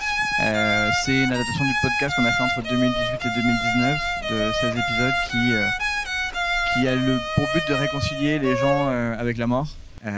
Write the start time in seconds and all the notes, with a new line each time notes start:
0.00 G#5
0.53 F5
1.04 F#5
1.34 A#5
1.57 G#5
2.07 F5
2.64 D#5
3.20 F5
4.22 D#5
4.75 F5
5.29 F#5
5.79 G#5
6.05 F#5
6.33 F5
6.84 D#5
8.43 C#5